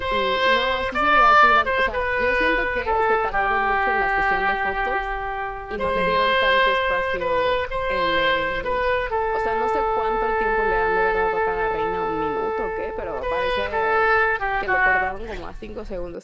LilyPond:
\new Staff \with { instrumentName = "oboe" } { \time 4/4 \tempo 4 = 127 c''2 d''4. c''8 | b'2 a'4 g'4~ | g'1~ | g'16 c''2. b'8.~ |
b'16 c''2 b'4 a'8.~ | a'1~ | a'1 | b'4 a'4. g'8 fis'4 | }